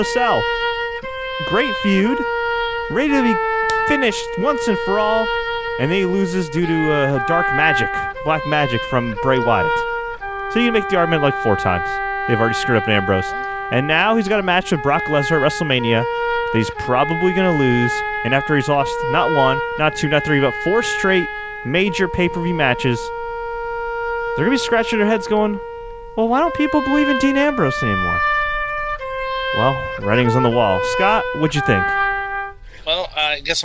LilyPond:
\new Staff \with { instrumentName = "oboe" } { \time 4/4 \tempo 4 = 59 ais'4 c''4 ais'4 a'4 | ais'2~ ais'8 gis'8 g'4 | c''4 ais'4 g'2~ | g'2~ g'8 gis'4 ais'8~ |
ais'8 gis'2 ais'4 gis'8~ | gis'4. ais'2~ ais'8~ | ais'2 c''4 d''4~ | d''8 c''4 b'16 a'16 b'4 g'4 | }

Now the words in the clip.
a Cell. Great feud, ready to be finished once and for all, and then he loses due to uh, dark magic, black magic from Bray Wyatt. So you can make the argument like four times. They've already screwed up Ambrose. And now he's got a match with Brock Lesnar at WrestleMania that he's probably going to lose. And after he's lost not one, not two, not three, but four straight major pay per view matches, they're going to be scratching their heads going, well, why don't people believe in Dean Ambrose anymore? Well, writing's on the wall. Scott, what'd you think? Well, I guess